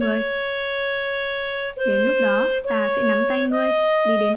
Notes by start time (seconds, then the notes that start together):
0.00 C#5
1.76 C5
2.63 C#5
3.50 D#5